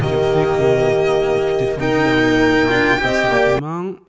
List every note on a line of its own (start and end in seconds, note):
0.00 1.79 D#3
0.00 1.79 A#3
0.00 1.79 G4
0.00 1.80 D#5
1.79 2.67 D#4
1.79 2.69 D#4
1.79 2.99 A#4
1.79 3.59 G5
2.67 3.00 D4
2.67 2.97 F4
2.97 3.28 C4
2.97 3.57 G4
3.03 3.33 D#5
3.28 3.58 A#3
3.28 3.59 D5